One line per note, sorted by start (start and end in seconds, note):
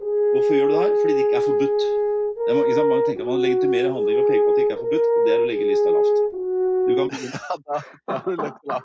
0.00 2.36 G#4
2.36 3.15 A#4
3.15 3.94 F#4
3.94 4.73 G#4
4.75 5.50 A#4
5.50 6.29 G#4
6.32 7.09 F#4